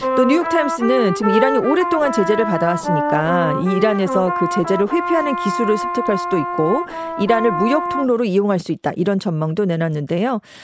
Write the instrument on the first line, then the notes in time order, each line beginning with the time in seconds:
trombone
0.00 C4
0.41 E4
0.80 G4
1.22 A4
1.63 G4
1.79 F4
2.03 E4
2.83 D4
3.24 C4
3.65 G4
4.04 C4
4.26 F4
4.64 E4
4.90 F4
6.89 E4
7.27 F4